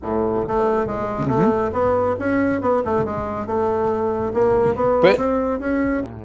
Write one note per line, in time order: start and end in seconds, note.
0.02 0.45 A2
0.47 0.86 A3
0.86 1.28 G#3
1.28 1.71 A3
1.72 2.15 B3
2.19 2.61 C#4
2.61 2.82 B3
2.84 3.05 A3
3.05 3.46 G#3
3.46 4.32 A3
4.33 4.75 A#3
4.75 5.16 B3
5.16 5.59 C4
5.59 6.02 C#4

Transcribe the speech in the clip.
Bueno, para los memes. Ay, Pe- no.